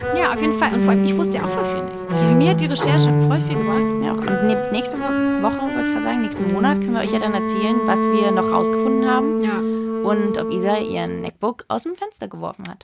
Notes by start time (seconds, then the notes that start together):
0.01 B3
0.35 A3
0.68 G3
1.40 F#3
2.11 E3
2.84 D3
3.53 A3
4.25 B3
4.97 C#4
5.65 D4
6.37 G3
7.06 A3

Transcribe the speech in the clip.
Ja, auf jeden Fall. Und vor allem, ich wusste ja auch voll viel nicht. Ja, also mir hat genau. die Recherche voll viel gebracht. Ja, auch. Und nächste Wo- Woche, wollte ich gerade sagen, nächsten Monat können wir euch ja dann erzählen, was wir noch rausgefunden haben. Ja. Und ob Isa ihren MacBook aus dem Fenster geworfen hat.